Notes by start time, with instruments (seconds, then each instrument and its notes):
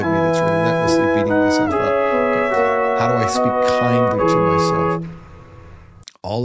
0.00 tuba E3, trombone E4, horn B4, trumpet G#5
0.87 tuba E4
1.26 tuba D#4, trombone D#4, trumpet F#5
1.67 tuba C#4, trombone G#4, horn C#5, trumpet E5
2.11 tuba B3
2.50 tuba A#3, trombone F#4
3.33 tuba B3, horn B4, trumpet D#5
4.18 tuba E3, trombone G#4, trumpet C#5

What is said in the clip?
of me that's relentlessly beating myself up? Okay. How do I speak kindly to myself? All